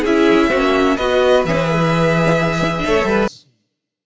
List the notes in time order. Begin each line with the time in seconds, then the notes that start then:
0.00 C#4 E4 G#4 E5
0.49 A#3 C#4 F#4
0.95 B3 F#4 B4 D#5
1.44 E3 G#4 E5
2.85 A3 A4 C#5
3.04 G3 B4